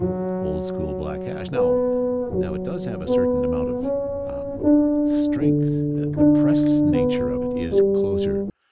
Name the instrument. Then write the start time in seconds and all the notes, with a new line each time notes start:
tuba
0.00 F#3
1.54 B3
2.31 F#3
3.06 B3
3.83 C#4
4.63 D4
5.38 D3
6.16 D4
6.92 B3
7.71 G3